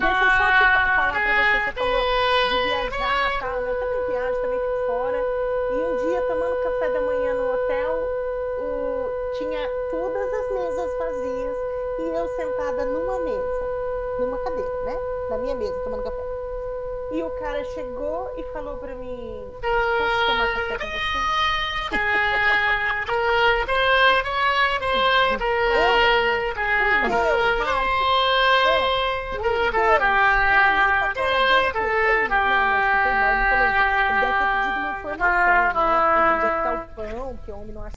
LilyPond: \new Staff \with { instrumentName = "oboe" } { \time 4/4 \tempo 4 = 52 fis'4 gis'8 b'4 cis''8 b'4~ | b'1~ | b'1~ | b'1~ |
b'4 ais'4 dis''4 gis'4 | ais'8 c''8 cis''8 c''8 ais'4 gis'8 ais'8 | c''4. ais'16 a'16 g'4 c''8 a'8 | g'2~ g'8 f'8 e'4 | }